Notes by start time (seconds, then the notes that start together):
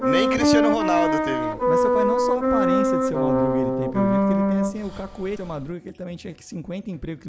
0.00 C4
0.38 D4
0.77 D#4
1.59 B3
2.39 C4
3.11 C3
3.93 G3